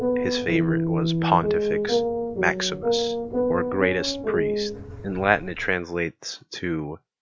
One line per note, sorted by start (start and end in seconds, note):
0.00 0.47 B3
0.48 1.41 E3
1.41 1.88 G#3
1.88 2.35 A#3
2.35 2.82 F#3
2.83 3.30 A#3
3.33 3.78 B3
3.78 4.23 C#4
4.23 4.71 G#3